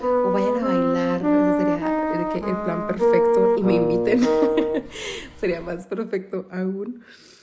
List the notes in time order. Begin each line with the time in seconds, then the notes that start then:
0.00 B3
0.60 C4
1.21 D4
1.79 D#4
2.40 G#3
2.98 A#3
3.61 A#2
4.21 D#3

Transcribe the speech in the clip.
o vayan a bailar, ese sería de que el plan perfecto y me inviten, sería más perfecto aún.